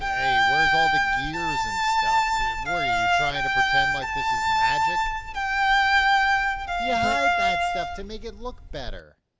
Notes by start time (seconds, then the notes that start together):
0.00 G5
1.32 A5
2.65 F5
3.33 G5
4.01 A5
5.34 G5
6.66 F5